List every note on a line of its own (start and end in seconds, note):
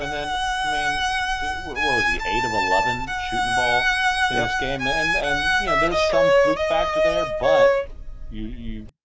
0.00 1.74 F#5
1.74 2.18 G#5
2.19 3.06 A5
3.06 4.78 F#5
4.78 5.22 G#5
5.23 5.66 F#5
5.66 5.88 E5
5.91 6.12 D#5
6.12 6.56 C#5
6.56 7.42 D#5
7.42 7.86 C#5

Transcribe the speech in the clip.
And then, I mean, eh, what was he? Eight of eleven shooting the ball in yep. this game, and and you know, there's some fluke factor there, but you you